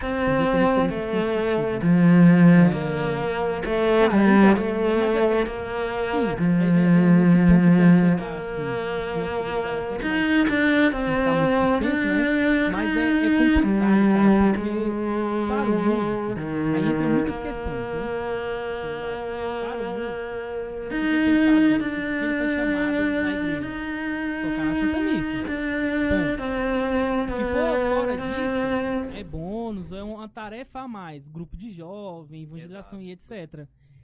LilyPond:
\new Staff \with { instrumentName = "cello" } { \time 4/4 \tempo 4 = 66 c'4 a4 f4 ais4 | a8 g8 a4 ais4 f4~ | f4 ais2 dis'8 d'8 | c'4 d'4 dis'4 g4 |
gis2 dis4 ais4~ | ais2. dis'4 | d'2 dis'2 | d'4 c'4 b4 c'4 | }